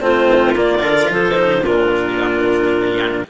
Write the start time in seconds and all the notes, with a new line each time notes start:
0.00 A3 C4 F4 C5
0.54 A#3 D5
0.78 D3 F4 A#4
1.09 F3 A4 C5
1.34 D#4
1.62 A#2 D4 F4 A#4